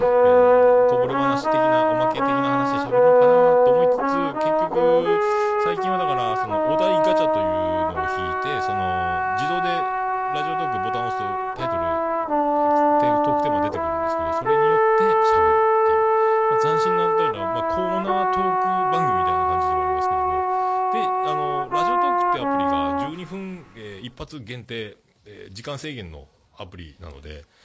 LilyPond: \new Staff \with { instrumentName = "trombone" } { \time 4/4 \tempo 4 = 83 b4. cis'8 dis'4 cis'4 | b4. cis'8 dis'8 b8 gis'4 | fis'4 dis'2 fis'4~ | fis'1 |
e'4 d'2 e'4 | a'1 | e'4 fis'2.~ | fis'2 f'4 cis'4 | }